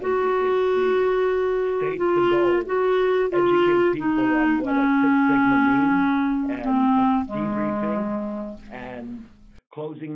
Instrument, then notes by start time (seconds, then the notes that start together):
clarinet
0.00 F#4
1.97 F4
2.65 F#4
3.29 F4
3.96 D#4
4.62 C#4
6.61 C4
7.25 G#3